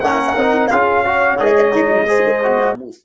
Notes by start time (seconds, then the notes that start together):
0.00 A#3 C#4 A#4 F#5
0.36 C4 D#4
0.70 C#4 F4 G#4 F5
1.03 F#4 C#5
1.39 G#3 G#4 D#5
1.72 D#4
2.07 G#4 C5
2.43 F#4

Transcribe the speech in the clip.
bahasa Alkitab, malaikat Jibril disebut an-namus,